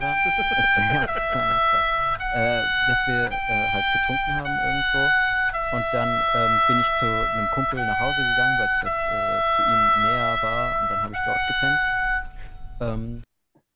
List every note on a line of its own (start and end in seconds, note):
0.00 1.07 G5
1.07 2.18 E5
2.19 3.30 F#5
3.30 4.41 G5
4.44 5.53 F#5
5.53 7.75 E5
7.76 8.85 F#5
8.85 11.07 E5
11.13 12.24 F#5